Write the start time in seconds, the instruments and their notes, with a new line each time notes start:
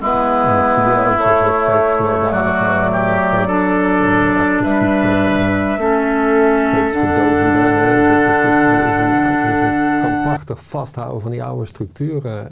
0.00 bassoon G#3, clarinet B3, oboe E4, flute B4
1.17 bassoon A3, clarinet A3, flute C#5
2.31 bassoon F#3, oboe F#4, flute D5
2.92 oboe G4
3.47 clarinet D4, oboe A4
4.63 bassoon G3, oboe B4, flute E5
5.77 bassoon A3, clarinet C#4, oboe A4
6.91 bassoon D3, clarinet D4, flute F#5